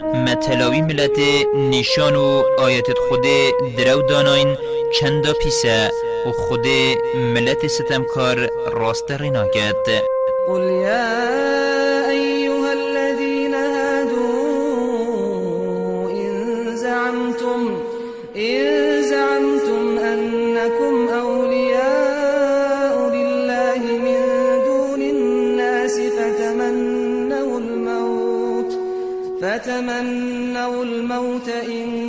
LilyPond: \new Staff \with { instrumentName = "horn" } { \time 4/4 \tempo 4 = 65 dis'4 gis'4 c''4 b'4 | c''4 ais'2.~ | ais'2 c''2 | ais'1~ |
ais'1 | gis'2 ais'4 c''4 | cis''4. c''16 ais'16 c''4 gis'4~ | gis'2 fis'2 | }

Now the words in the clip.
متلاوی ملت نیشان و آیت خود درو داناین. چند پیسه و خود ملت ستمکار راست ریناکت قل يا أيها الذين هادوا إن زعمتم إن زعمتم أنكم أولياء لله من دون الناس فتمنوا الموت فتمنوا الموت إن